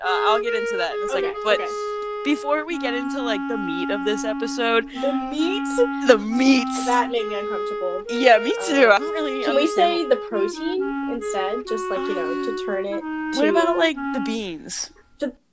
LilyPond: \new Staff \with { instrumentName = "clarinet" } { \time 4/4 \tempo 4 = 134 gis'4 ais'4 gis'8 g'8 gis'4~ | gis'2 cis'2~ | cis'2. c'4 | cis'2 c'2 |
gis'2 ais'2 | gis'2. f'8 dis'8 | cis'4 gis'4 fis'2~ | fis'8. e'16 dis'4 f'4 cis'4 | }